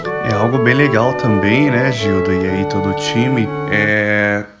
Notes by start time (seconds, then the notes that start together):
0.00 F#3 F#4 A4 D5
0.26 G#3 B4
0.51 A3 E4 A4 C#5
0.75 G4
0.99 B3 D4 F#4 D5
1.25 A3
1.45 G3
1.52 B4 E5
1.97 A3 C#4 A4
2.46 D3 D4 F#5
3.43 C#4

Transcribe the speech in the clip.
É algo bem legal também, né, Gildo, e aí todo o time, é